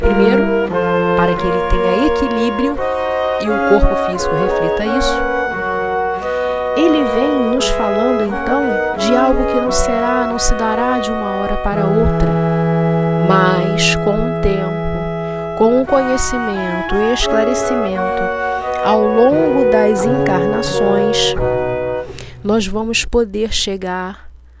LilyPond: <<
  \new Staff \with { instrumentName = "clarinet" } { \time 4/4 \tempo 4 = 87 ais'4 c''4 cis''2 | dis''4 f''8 dis''8 cis''4 fis''4~ | fis''4 dis''2 e''4 | fis''4 e''8 dis''8 e''4 dis''4~ |
dis''4 e''2.~ | e''2. fis''4 | gis''4 e''4 fis''4 dis''8 cis''8 | b'4 cis''2 b'4 | }
  \new Staff \with { instrumentName = "horn" } { \time 4/4 f'8 e'8 a'4 ais'2 | c''4 cis''4 gis'4 cis''8 b'8 | ais'4 b'2. | ais'4 gis'8 b'4 ais'8 b'4~ |
b'1~ | b'1~ | b'4 cis''2 b'4 | fis'4 gis'4 fis'2 | }
  \new Staff \with { instrumentName = "trombone" } { \time 4/4 ais4 f'2. | fis'4 gis'8 fis'8 f'8 dis'8 cis'4 | fis'2. gis'4 | cis'8 dis'8 e'8 gis'8 fis'2~ |
fis'4 gis'2.~ | gis'2. fis'4 | e'8 fis'8 gis'4 fis'2 | b2 ais4 dis'4 | }
  \new Staff \with { instrumentName = "double bass" } { \time 4/4 g4 f4 ais2 | dis'4 cis'4 b4 ais4 | fis4 b4 ais4 gis4 | ais8 b8 cis'4 fis4 b4~ |
b4 e2.~ | e2. dis'4 | e'8 dis'8 cis'8 b8 ais4 b4 | dis4 cis4 fis4 b,4 | }
>>